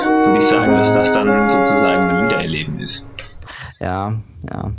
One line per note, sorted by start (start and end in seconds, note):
0.00 0.61 D#4
0.00 0.65 F#4
0.00 0.65 A#4
0.00 1.22 F#5
0.64 1.25 C4
0.64 1.24 D#4
0.64 2.47 G#4
1.24 2.46 C#4
1.24 2.47 C#4
1.24 2.46 F5